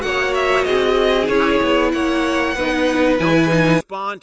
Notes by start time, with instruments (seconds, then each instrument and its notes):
0.00 cello A#3, viola F#4, violin F#5
0.06 violin C#5
0.34 violin E5
0.64 cello C4, violin G#4 D#5
1.28 cello C#4, viola E4, violin C#5
1.62 cello B3
1.92 cello A#3, violin C#5 F#5
2.55 cello B3, viola D#4, violin B4
3.18 cello E3, viola E4, violin G#5
3.49 viola D#4